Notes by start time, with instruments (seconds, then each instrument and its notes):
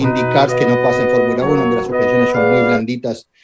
0.00 tuba B2, trombone D#4, horn F#4, trumpet B4
0.47 trombone B3, trumpet D#5
0.95 tuba B3
1.40 trombone F#3, tuba A#3, trumpet C#5
1.87 tuba B3, trombone B3, trumpet D#5
2.33 tuba G#3, horn D5, trumpet F5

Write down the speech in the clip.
IndyCars, que no pasa en Fórmula 1, donde las suspensiones son muy blanditas